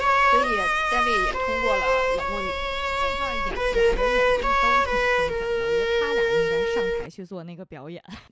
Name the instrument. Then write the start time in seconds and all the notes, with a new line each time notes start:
viola
0.00 C#5
0.43 D#5
1.33 C5
2.18 C#5
3.55 B4
3.73 A#4
3.97 B4
4.42 C#5
4.85 B4
5.28 A#4